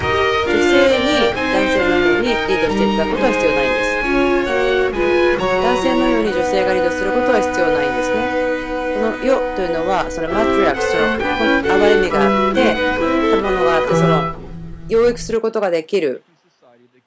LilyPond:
<<
  \new Staff \with { instrumentName = "oboe" } { \time 4/4 \tempo 4 = 134 dis''4 f''4 g''4 gis''8 g''8 | f''4 g''8 gis''8 ais''4 gis''4~ | gis''2 fis''4 gis''4 | ais''2 fis''2~ |
fis''1~ | fis''2. e''4 | fis''4 g''4 fis''4 e''4 | fis''4 e''4 dis''4 e''4 | }
  \new Staff \with { instrumentName = "violin" } { \time 4/4 ais'4. c''8 d''4 c''4~ | c''8 ais'2~ ais'8 c''4~ | c''4 cis''2 b'4 | cis''8 b'8 cis''4 b'2~ |
b'1~ | b'2. g'4 | c''4 b'4 a'4 b'4 | c''8 b'4 a'8 b'2 | }
  \new Staff \with { instrumentName = "viola" } { \time 4/4 g'4 f'4 ais'4 dis'4 | f'4 dis'2.~ | dis'4 f'4 fis'4 f'4 | fis'4 e'4 dis'2~ |
dis'1~ | dis'2. e'4 | a'4 d'8 e'8 fis'4 g'8 fis'8 | e'8 dis'8 e'4 fis'4 g'4 | }
  \new Staff \with { instrumentName = "double bass" } { \time 4/4 dis'4 d'4 c'8 ais8 c'4 | d'4 dis'4 g4 gis4~ | gis4 cis'4 ais4 gis4 | fis2 b2~ |
b1~ | b2. c'4 | b8 a8 b8 cis'8 d'4 g4 | a8 b8 c'4 b4 e4 | }
>>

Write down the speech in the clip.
女性に男性のようにリードしていただくことは必要ないんです。男性のように女性がリードすることは必要ないんですね。この世というのは、そのマトリアクス、その暴れ目があって、賜物があって、その養育することができる